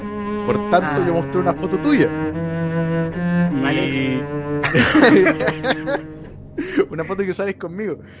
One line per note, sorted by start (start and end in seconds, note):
0.00 0.78 G#3
0.78 1.56 C#3
1.56 2.33 D#3
2.33 3.11 E3
3.15 3.51 F3
3.51 3.90 D#3
3.92 4.68 D3
4.68 6.23 D#3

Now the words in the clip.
Por tanto, Ah. yo mostré una foto tuya. Mal Y. una foto que sales conmigo.